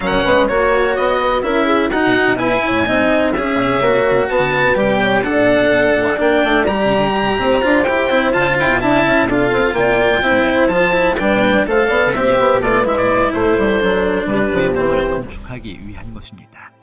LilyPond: <<
  \new Staff \with { instrumentName = "oboe" } { \time 4/4 \tempo 4 = 126 fis''4 cis''4 dis''4 e''4 | fis''4 gis''2 e''4~ | e''4 a''4 g''4 fis''4~ | fis''4 g''4 ais''2~ |
ais''8 g''4 a''8 g''8 a''4 f''8~ | f''8 g''2 a''4 g''8~ | g''8 f''4 e''4 d''8 e''16 d''8. | c''2 b'4 c''4 | }
  \new Staff \with { instrumentName = "horn" } { \time 4/4 ais'8 b'8 cis''4. b'8 ais'8 gis'8 | fis'4 b'8 cis''8 dis''4 cis''4~ | cis''4 b'4. cis''8 d''4~ | d''2.~ d''8 c''8~ |
c''2~ c''8 e''4 a'8~ | a'8 d''4 c''2 b'8~ | b'8 c''8 d''8 c''4 b'4. | a'2 g'2 | }
  \new Staff \with { instrumentName = "cello" } { \time 4/4 cis'4 fis'2 e'4 | dis'4 e'4 dis'4 gis'4 | fis'2 g'4 a'4~ | a'4 d'4 g'2 |
f'8 g'8 e'8 f'4 e'4 f'8~ | f'4. e'4 f'8 e'8 d'8~ | d'8 a'4 g'4 f'8 e'4~ | e'4 d'2 c'4 | }
  \new Staff \with { instrumentName = "bassoon" } { \time 4/4 fis8 gis8 ais4 b4 cis'4 | dis'4 e'4 c'4 cis'4 | ais4 b4 g4 d'4~ | d'4 ais8 a8 g4. c'8 |
d'8 e'8 c'8 f'8 e'8 d'8 cis'8 d'8 | c'8 ais4 c'4 f4 g8~ | g8 a8 b8 c'8 b8 a8 gis4 | a8 g8 fis4 g8 f8 e4 | }
>>